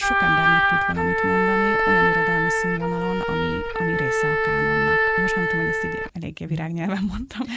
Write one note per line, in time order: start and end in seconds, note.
0.00 0.94 G4
0.95 2.80 A4
2.80 3.73 A#4
3.73 6.08 A4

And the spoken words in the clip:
sok embernek tud valamit mondani, olyan irodalmi színvonalon, ami, ami része a kánonnak. Most nem tudom, hogy ezt így eléggé virágnyelven mondtam.